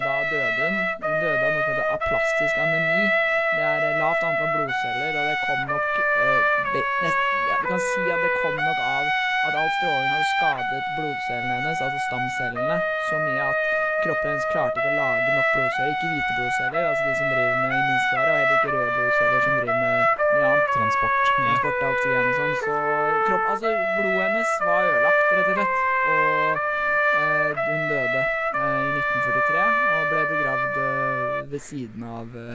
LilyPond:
\new Staff \with { instrumentName = "trumpet" } { \time 4/4 \tempo 4 = 61 e''4 dis''4 e''2~ | e''8. fis''4 d''4 cis''4 b'16~ | b'8. fis''4 g''4 fis''4~ fis''16~ | fis''8. dis''2~ dis''16 e''4 |
fis''4 e''4 fis''8 e''8 d''4 | e''8 d''8 cis''4 b'4 a'4 | e''4 d''4 c''4 d''4 | e''4 d''2. | }